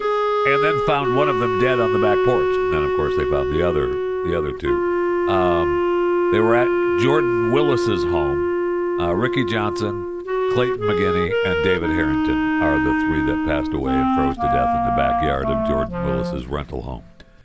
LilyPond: \new Staff \with { instrumentName = "clarinet" } { \time 4/4 \tempo 4 = 117 gis'2 fis'2~ | fis'1~ | fis'4 f'2.~ | f'1~ |
f'1 | fis'4 gis'4 ais'4 dis'4~ | dis'2. c'4 | ais2 a4 f4 | }